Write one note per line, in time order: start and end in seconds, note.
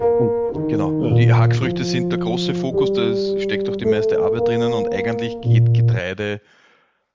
0.00 0.54 A#3
0.54 1.08 D#3
1.09 1.61 A#2
1.61 2.70 F3
2.72 3.81 G3
3.83 4.37 A3
4.37 5.44 A#3
5.44 5.98 A#2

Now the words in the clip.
Und, genau. Ja. Die Hackfrüchte sind der große Fokus, da steckt auch die meiste Arbeit drinnen und eigentlich geht Getreide